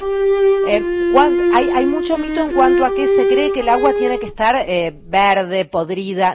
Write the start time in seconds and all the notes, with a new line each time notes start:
0.00 G4
0.69 F4
2.13 D#4
2.50 F4
2.86 G4
3.58 G#4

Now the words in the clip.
Eh, hay, hay, mucho mito en cuanto a que se cree que el agua tiene que estar eh, verde, podrida.